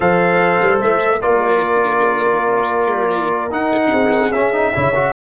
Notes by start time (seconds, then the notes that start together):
0.00 F3 A4 C5 F5
0.61 G3
0.80 A3 E5
1.21 A#3 F4 A#4 D5
3.50 D#4 F#5
3.91 C4 G#4
4.32 C#4 E5
4.53 D#4
4.73 C#3 E4 C#5
4.95 F#4